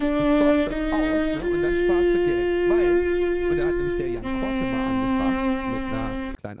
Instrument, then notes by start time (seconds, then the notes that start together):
viola
0.00 D4
0.70 D#4
1.41 F4
4.22 C4